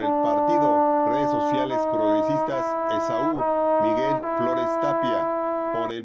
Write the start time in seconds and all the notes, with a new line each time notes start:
0.00 D4
1.69 D#4
2.50 E4
3.38 D#4
4.22 E4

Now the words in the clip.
el Partido Redes Sociales Progresistas Esaú Miguel Flores Tapia, por el